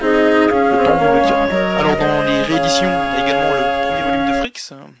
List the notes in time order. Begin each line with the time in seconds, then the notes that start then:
0.00 C4 D#4 G#4 D#5
0.48 C#4 F5
0.77 C4
0.96 A#3 C#5
1.23 G#3
1.48 F#3 A#4 D#5
1.98 G#3 G#4 C5
2.48 C#3 C#5 F5
3.98 C#4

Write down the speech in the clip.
Le temps nous le dira. Alors dans les rééditions, on a également le premier volume de Frix, hein.